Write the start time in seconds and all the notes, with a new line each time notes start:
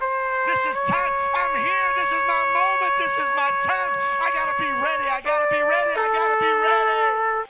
0.00 C5
0.73 C#5
5.25 D5
5.96 A4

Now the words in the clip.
This is time. I'm here. This is my moment. This is my time. I got to be ready. I got to be ready. I got to be ready.